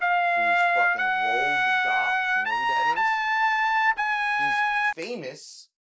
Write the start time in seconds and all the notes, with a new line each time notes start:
0.00 F5
0.98 F#5
2.45 A#5
2.95 A5
3.96 G#5